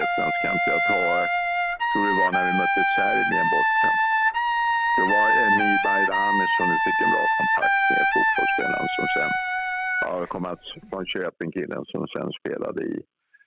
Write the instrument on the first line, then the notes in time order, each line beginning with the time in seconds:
trumpet
0.00 F5
1.79 A#5
2.32 G5
3.31 A5
4.34 A#5
5.08 A5
5.59 G5
5.83 A5
6.11 A#5
6.59 A5
7.61 G5
8.11 A5
8.35 G5
8.59 F#5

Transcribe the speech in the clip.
landskamp Jag tar, tror det var när vi mötte Serbien borta. Det var Emir Bayrami som du fick en bra kontakt med, fotbollsspelaren som sen ja, kom från Köping, killen som sen spelade i